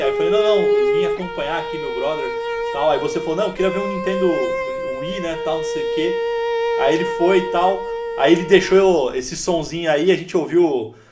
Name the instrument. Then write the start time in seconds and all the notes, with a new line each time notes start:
violin
0.00 G#4
1.20 A#4
3.57 C5
5.29 A#4